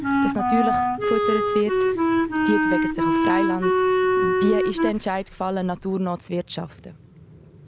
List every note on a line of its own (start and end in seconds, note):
0.00 0.33 C#4
0.34 0.98 B3
0.98 1.63 G#4
1.65 1.94 F#4
1.94 2.27 E4
2.28 2.93 D#4
2.94 3.58 E4
3.58 4.72 F#4
4.74 4.90 E4